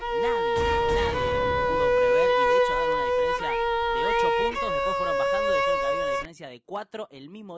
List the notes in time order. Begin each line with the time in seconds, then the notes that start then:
0.00 A#4
1.13 B4
3.39 A#4
4.54 C#5